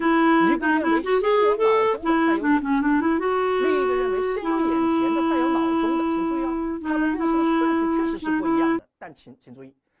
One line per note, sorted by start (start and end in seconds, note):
0.00 0.59 E4
0.59 0.79 D#4
0.81 1.01 E4
1.03 1.21 F#4
1.21 1.56 G#4
1.56 1.96 A4
2.02 2.39 E4
2.39 2.59 D4
2.61 2.81 C#4
2.81 3.00 D4
3.00 3.19 E4
3.19 4.39 F#4
4.41 6.80 E4
6.80 7.17 D#4
7.17 8.17 E4
8.22 8.41 D#4
8.41 8.79 E4